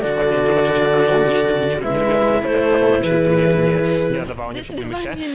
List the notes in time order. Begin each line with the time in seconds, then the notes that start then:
0.00 D3 F#4 A4 D5
1.82 G#3 E4 B4 E5
2.41 A3 A4 C5
3.02 E3 G#4 B4